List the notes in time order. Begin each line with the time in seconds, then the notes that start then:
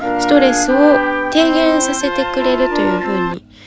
0.00 A#2 D4 A#4 F5
0.32 G#4
0.66 B3 G4 G5
1.35 C4 E4 C5
1.99 F4 A5
2.38 E4
2.68 D4 A#4
3.01 C4 C5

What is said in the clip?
ストレスを低減させてくれるというふうに